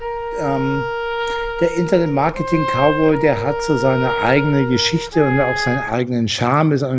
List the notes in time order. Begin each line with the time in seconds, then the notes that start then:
0.00 A#4
2.34 C5
3.12 A#4
5.12 G#4